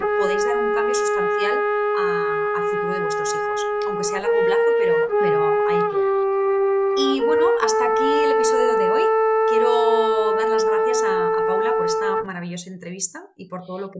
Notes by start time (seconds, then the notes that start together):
0.00 G#4
4.23 A#4
5.08 G#4
5.92 G4
7.18 A#4
7.59 A4